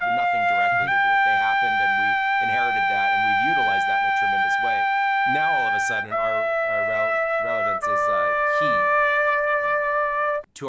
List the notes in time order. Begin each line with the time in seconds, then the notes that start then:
0.00 F5
0.86 G5
6.10 E5
7.81 D5